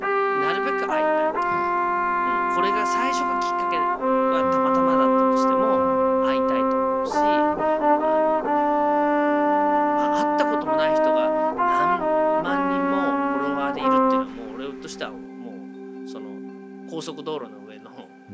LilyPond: \new Staff \with { instrumentName = "trombone" } { \time 4/4 \tempo 4 = 135 g'2 dis'4 f'4~ | f'1~ | f'4 c'2.~ | c'1 |
d'4 dis'8 d'8 dis'4 d'4~ | d'1 | dis'2 f'4 dis'4 | cis'2. c'4 | }